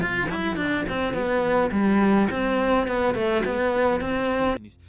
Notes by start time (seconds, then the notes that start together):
0.00 F4
0.29 E4
0.56 D4
0.89 C4
1.13 B3
1.71 G3
2.30 C4
2.87 B3
3.14 A3
3.44 B3
4.00 C4